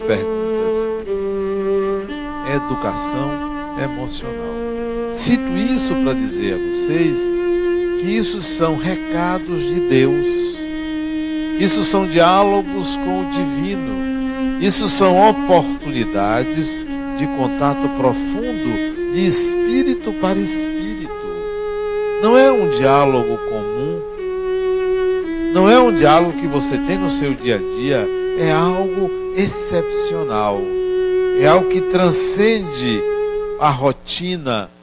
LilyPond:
\new Staff \with { instrumentName = "viola" } { \time 4/4 \tempo 4 = 57 a4 g4 d'2 | ais4 c'4 f'2 | dis'4 f'4 dis'2 | cis'4 c'4 cis'4 dis'4 |
cis'4. dis'8 f'4 dis'4 | gis'2. fis'4 | e'4 cis'4 fis'2 | gis'4 fis'2 gis'4 | }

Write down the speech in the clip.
perguntas. Educação emocional. Cito isso para dizer a vocês que isso são recados de Deus. Isso são diálogos com o divino. Isso são oportunidades de contato profundo de espírito para espírito. Não é um diálogo comum. Não é um diálogo que você tem no seu dia a dia. É algo excepcional. É algo que transcende a rotina